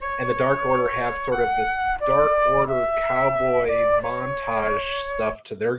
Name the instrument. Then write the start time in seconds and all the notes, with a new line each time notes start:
flute
0.00 C#5
1.31 F#5
1.99 D5
2.67 E5
3.67 D5
4.02 C#5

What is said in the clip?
and the Dark Order have sort of this Dark Order cowboy montage stuff to their